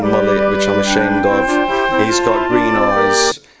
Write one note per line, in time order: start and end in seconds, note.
0.00 1.25 G3
0.00 0.84 G4
0.00 1.23 B4
0.00 0.85 D5
0.84 1.26 D4
0.84 2.10 G5
1.23 1.46 C4
1.23 1.45 E4
1.23 2.48 C5
1.45 1.67 D4
1.45 1.66 F4
1.67 1.88 E4
1.67 1.89 G4
1.89 2.07 C4
1.89 2.08 E4
2.07 2.28 F4
2.07 2.91 F4
2.07 2.90 A5
2.32 2.49 E4
2.49 2.69 D4
2.49 3.32 D5
2.72 2.93 C4
2.90 3.32 A#3
2.90 3.32 G4
2.90 3.31 G5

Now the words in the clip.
mullet, which I'm ashamed of. He's got green eyes,